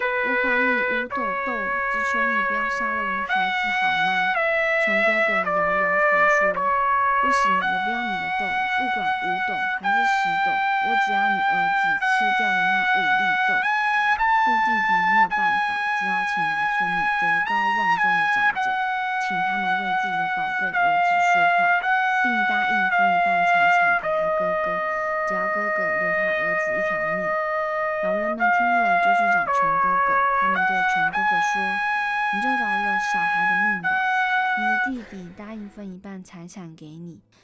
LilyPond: \new Staff \with { instrumentName = "trumpet" } { \time 4/4 \tempo 4 = 55 b'4 cis''2 fis''4 | e''4 d''4 cis''4 fis''4~ | fis''4 g''2 fis''4~ | fis''8 gis''8 a''4 gis''2 |
ais''8 gis''8 fis''2 f''4 | fis''4 f''4 dis''2~ | dis''2 f''4 cis''4 | fis''8 gis''2~ gis''8 fis''4 | }